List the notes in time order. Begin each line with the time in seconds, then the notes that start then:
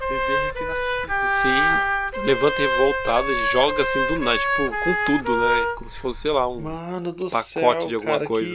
0.00 C5
0.55 B4
1.07 G4
2.12 C5
3.14 C#5
3.67 C5
4.20 C#5
4.70 G#4
5.24 A#4